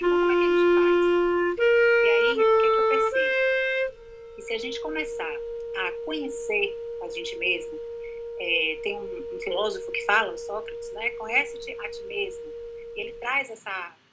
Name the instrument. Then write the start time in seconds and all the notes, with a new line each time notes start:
clarinet
0.01 F4
1.57 A#4
2.35 A4
3.12 C5
3.89 A#4